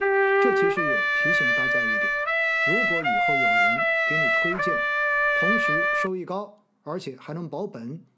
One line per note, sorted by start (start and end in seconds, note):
0.00 0.76 G4
0.76 2.25 D5
2.25 3.01 E5
3.03 3.78 F5
3.78 4.54 E5
4.57 6.07 D5